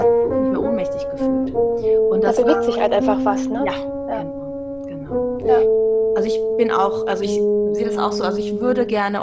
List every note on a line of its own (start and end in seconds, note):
0.00 0.29 A#3
0.29 0.59 C4
0.61 1.18 C#4
1.18 1.48 C4
1.54 1.81 A#3
1.81 2.40 A3
2.40 2.98 A#3
2.98 3.56 C4
3.56 5.06 C#4
5.10 5.40 B3
5.44 7.22 A3
7.22 8.99 G#3